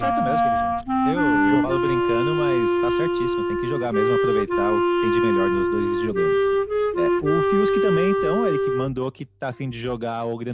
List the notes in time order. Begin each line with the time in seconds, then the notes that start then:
0.00 A#3
0.86 C4
1.14 D4
1.66 F4
3.90 G4
4.47 F4
6.12 G4
6.67 G#4
6.93 F4
7.22 G4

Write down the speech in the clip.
Tá certo mesmo. Inteligente. Eu, eu falo brincando, mas tá certíssimo. Tem que jogar mesmo, aproveitar o que tem de melhor nos dois videogames. É, o Fiuski também, então, ele que mandou que tá afim de jogar o Gran